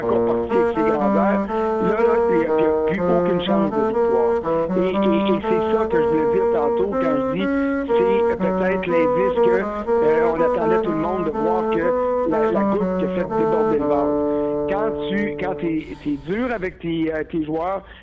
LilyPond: \new Staff \with { instrumentName = "bassoon" } { \time 4/4 \tempo 4 = 122 ais,4 ais8 a8 g4 a4 | ais4 dis4 f4 g8 a8 | ais4 e8 fis8 g4 a4 | ais2 c'4 cis'4 |
ais4 fis4 b4 ais8 gis8 | ais4 b8 a8 gis4 a4 | b4 a8 g8 fis4 a4 | d1 | }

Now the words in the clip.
encore parti avec ses grands airs, là, là, il n'y a, plus aucune chance de victoire. Et, et, c'est ça que je voulais dire tantôt quand je dis c'est peut-être l'indice que euh, on attendait tout le monde de voir que la, goutte qui a fait déborder le vase. Quand tu quand es, es dur avec tes, euh, tes joueurs,